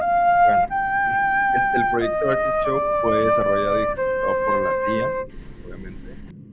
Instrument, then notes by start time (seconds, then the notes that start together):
flute
0.00 F5
0.69 G5
2.00 D#5
2.63 D5
3.96 C5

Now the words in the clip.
Bueno, este, el proyecto Artichoke fue desarrollado y ejecutado por la CIA, obviamente,